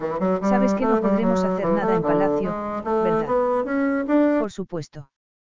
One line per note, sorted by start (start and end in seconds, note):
0.00 0.19 E3
0.19 0.39 F#3
0.41 0.81 G3
0.81 1.01 A3
1.02 1.21 G3
1.21 1.61 F#3
1.61 1.80 E3
1.80 2.00 A3
2.02 2.42 D3
2.42 2.82 G#3
2.84 3.24 A3
3.25 3.64 B3
3.64 4.05 C#4
4.07 4.44 D4